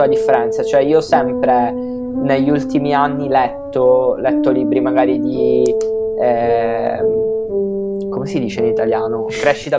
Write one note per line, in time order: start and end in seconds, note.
0.00 1.07 A3
1.12 2.14 B3
2.14 3.21 C4
3.22 4.26 C#4
4.26 5.33 D4
5.34 6.41 A3
6.42 6.96 A#3
6.98 7.48 A3
7.48 8.55 G3
8.55 9.62 A3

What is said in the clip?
la differenza. Cioè, io sempre negli ultimi anni letto, letto libri magari di... Eh, come si dice in italiano? Crescita